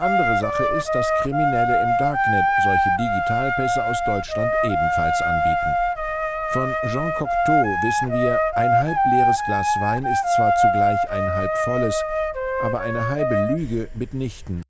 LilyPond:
\new Staff \with { instrumentName = "flute" } { \time 4/4 \tempo 4 = 141 f''4 d''4 dis''4 f''4~ | f''4 g''2 f''4~ | f''2 dis''4 f''4~ | f''2 dis''2~ |
dis''4 f''4 gis''4 dis''4 | f''8. gis''16 g''4 gis''4. g''8 | f''2 dis''2~ | dis''4 c''4 cis''4 dis''4 | }